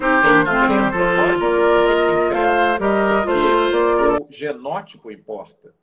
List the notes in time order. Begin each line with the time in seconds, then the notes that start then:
0.00 C4 D#4 G4 C5
0.23 A#3 D4
0.44 A3 C4 F4
0.67 G3 G4
0.91 F3 F4 A4
1.39 A#3 A#4 D5
1.86 D#5
2.32 A3 C5 F5
2.78 G3 G4 A#4 D#5
3.23 A3 F4 C5
3.71 A#3 D5
3.97 A#4
4.08 A4